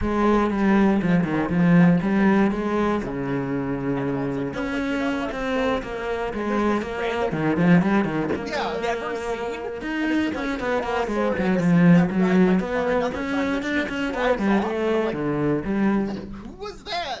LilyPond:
\new Staff \with { instrumentName = "cello" } { \time 4/4 \tempo 4 = 119 gis4 g4 f8 dis8 f4 | g4 gis4 cis2~ | cis4 cis'4. c'4 ais8~ | ais8 gis4 ais4 dis8 f8 g8 |
dis8 ais2. dis'8~ | dis'8 cis'8 b8 ais8 gis8 fis8 f4 | fis4 b4 cis'4 d'8 cis'8 | b8 g8 a4 d4 g4 | }